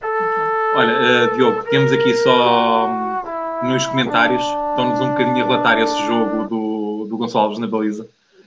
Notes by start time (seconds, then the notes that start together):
0.02 A4
1.64 A#4
2.43 F#4
3.24 E4
4.07 D4